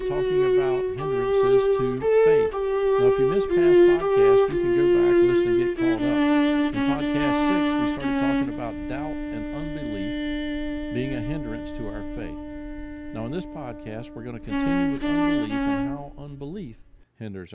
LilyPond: \new Staff \with { instrumentName = "viola" } { \time 4/4 \tempo 4 = 120 fis'2 g'2 | a'4 g'2 f'4 | g'4 f'2~ f'8 e'8 | d'4. cis'8 d'2 |
cis'4 d'2.~ | d'1~ | d'1~ | d'4 cis'4 d'4 cis'4 | }